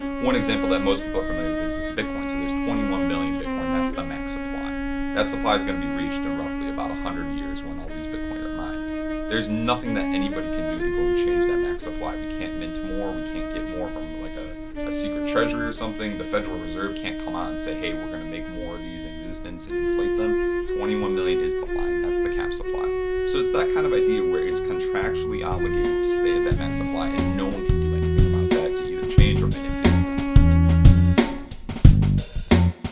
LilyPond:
\new Staff \with { instrumentName = "viola" } { \time 4/4 \tempo 4 = 61 cis'4 dis'4 cis'4. c'8 | cis'1 | dis'2 cis'8 dis'8 f'4 | dis'2. d'4 |
dis'1 | f'4 fis'4 f'4 fis'4~ | fis'2 f'4 cis'4 | fis'2 cis'2 | }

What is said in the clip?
One example that most people are familiar with is Bitcoin. So there's 21 million Bitcoin, that's the max supply. That supply is going to be reached in roughly about 100 years when all these Bitcoins are mined. There's nothing that anybody can do to go and change that max supply. We can't mint more. We can't get more from like a, a secret treasury or something. The Federal Reserve can't come out and say, hey, we're going to make more of these in existence and inflate them. 21 million is the line. That's the cap supply. So it's that kind of idea where it's contractually obligated to stay at that max supply and no one can do anything about that to either change or manipulate them.